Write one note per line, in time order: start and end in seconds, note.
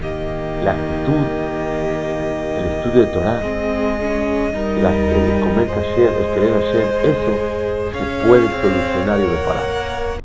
0.00 3.40 D#3
0.00 3.41 A#3
0.00 3.40 G4
0.00 7.92 D#5
3.40 4.53 G#3
3.40 3.99 C4
3.40 4.54 G#4
4.00 4.53 C#4
4.53 5.65 G3
4.53 5.66 D#4
4.53 5.67 A#4
5.65 7.92 G#3
5.65 9.05 G#4
5.65 7.92 C5
7.92 8.50 C#4
7.92 10.19 C#5
7.92 9.06 F5
8.50 9.07 C4
9.05 10.20 A#3
9.05 10.18 A#4
9.05 10.20 F#5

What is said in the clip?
la actitud, el estudio de Torah, las, el comer kasher, el querer Hashem, eso se puede solucionar y reparar.